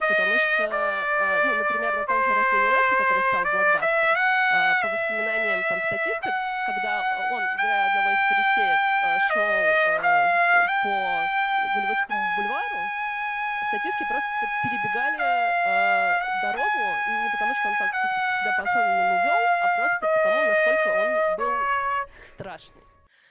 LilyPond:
\new Staff \with { instrumentName = "trumpet" } { \time 4/4 \tempo 4 = 87 dis''4 d''2 c''4~ | c''4 d''8 e''8 fis''4 e''4~ | e''4 fis''2 g''4~ | g''4. dis''4 f''4 g''8~ |
g''4. gis''2~ gis''8~ | gis''2 f''4. fis''8 | gis''2 fis''4 f''4~ | f''4 dis''2 cis''4 | }